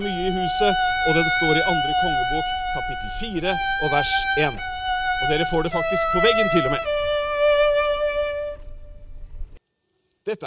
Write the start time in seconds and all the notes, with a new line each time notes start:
0.00 F#5
3.42 G5
4.57 F#5
5.71 E5
6.84 D5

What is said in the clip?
mye i huset, og den står i andre kongebok, kapittel 4 og vers 1. Og dere får det faktisk på veggen, til og med. Dette